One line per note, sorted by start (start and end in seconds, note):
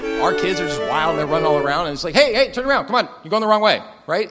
0.00 0.25 C#4
0.00 0.25 E4
0.00 0.51 A4
0.00 0.28 G5
0.25 0.76 D4
0.25 0.38 F#4
0.25 0.78 F#5
0.38 0.50 G4
0.52 1.03 A4
0.52 1.02 D5
0.76 1.26 A3
0.76 1.26 E5
1.03 1.25 G4
1.03 1.28 C#5
1.25 1.80 D3
1.25 1.76 F#4
1.25 1.78 A4
1.25 1.76 D5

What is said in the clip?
our kids are just wild and they're running all around, and it's like, hey, hey, turn around, come on, you're going the wrong way, right?